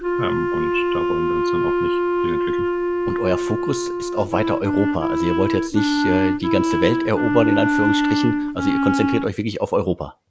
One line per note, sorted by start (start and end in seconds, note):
0.00 4.28 F4
4.28 4.60 E4
4.60 4.96 D4
4.97 5.69 E4
5.71 6.39 D4
6.39 7.11 E4
7.11 8.54 D4
8.54 9.25 C#4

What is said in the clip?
Ähm, und da wollen wir uns dann auch nicht hin entwickeln. Und euer Fokus ist auch weiter Europa. Also ihr wollt jetzt nicht äh, die ganze Welt erobern, in Anführungsstrichen. Also ihr konzentriert euch wirklich auf Europa.